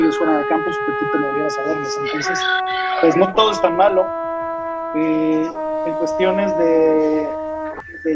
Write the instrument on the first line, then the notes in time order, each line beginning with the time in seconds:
trombone
0.00 G#4
2.23 F#4
3.36 E4
5.53 D#4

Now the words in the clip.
ellos fueran al campus o que tú te movieras a verlos. Entonces, pues no todo es tan malo. Eh, en cuestiones de, de